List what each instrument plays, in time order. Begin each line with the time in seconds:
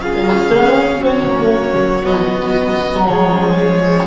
0.00 cello C#4, viola F4, violin G#4 F5
0.54 viola C#4
1.00 cello A#3, violin F#4 C#5
2.03 cello B3, viola B3, violin D#5
3.07 cello F3, viola G#3, violin G#4 C#5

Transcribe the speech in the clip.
entrando em contendas e discussões,